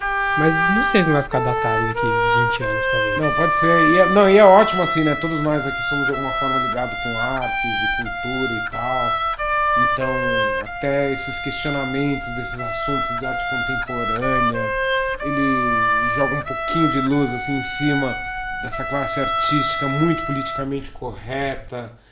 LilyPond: \new Staff \with { instrumentName = "oboe" } { \time 4/4 \tempo 4 = 93 g'2 a'4 ais'4 | c''4 d''4. e''4.~ | e''8 f''4 e''4 f''4 g''8~ | g''8 f''4 e''4 d''4 c''8~ |
c''8 f''2. e''8~ | e''8 f''4 e''8 d''8 c''4 d''8~ | d''4. e''4 fis''4.~ | fis''4 e''2. | }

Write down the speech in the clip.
mas não sei se não vai ficar datado daqui 20 anos, talvez. Não, pode ser. E é, não, e é ótimo assim, né? Todos nós aqui somos de alguma forma ligados com artes e cultura e tal. Então, até esses questionamentos desses assuntos de arte contemporânea, ele joga um pouquinho de luz assim em cima dessa classe artística muito politicamente correta,